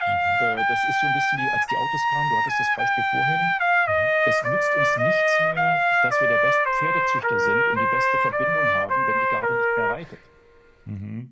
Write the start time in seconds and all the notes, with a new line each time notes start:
0.00 F5
0.56 G5
1.37 G#5
1.67 A#5
2.48 G#5
2.78 G5
3.59 F5
3.87 D#5
4.43 D5
4.98 D#5
5.56 F5
6.10 D5
6.65 C5
7.23 A#4
7.75 C5
8.32 D5
8.89 C5
9.42 A#4